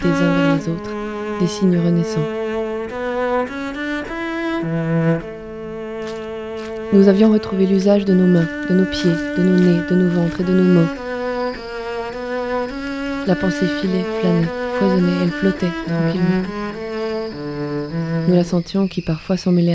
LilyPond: \new Staff \with { instrumentName = "cello" } { \time 4/4 \tempo 4 = 104 cis'4 gis2 a4~ | a4 b4 cis'8 d'8 e'4 | e4 a2.~ | a2 d'2~ |
d'2 cis'4 b4 | ais4 b4 cis'4 d'4 | a4 b4 cis'8 d'8 e'8 e8 | fis8 gis8 a4 d4 e4 | }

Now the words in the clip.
des uns vers les autres, des signes renaissants. Nous avions retrouvé l'usage de nos mains, de nos pieds, de nos nez, de nos ventres et de nos mains. La pensée filait, flânait, foisonnait, elle flottait tranquillement. Nous la sentions qui parfois s'emmêlait